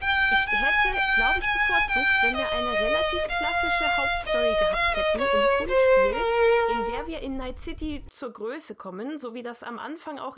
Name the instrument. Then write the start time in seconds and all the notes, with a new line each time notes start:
violin
0.00 G5
0.47 G#5
0.93 G5
1.41 G#5
1.88 G5
2.33 D#5
3.28 F5
4.26 D#5
4.73 F5
4.94 D#5
5.18 C#5
5.68 C5
6.12 A#4